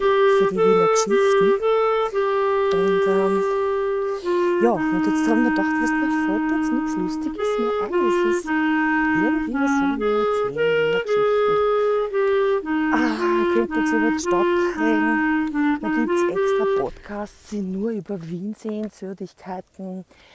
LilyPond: \new Staff \with { instrumentName = "clarinet" } { \time 4/4 \tempo 4 = 114 g'4 a'4 g'4 a'4 | g'1 | f'4 dis'2.~ | dis'2 gis'4 f'4 |
dis'2 cis'4 gis'4 | ais'4 gis'2 g'4 | dis'4 f'4 dis'4 f'4 | dis'4. d'8 dis'8 f'8 g'4 | }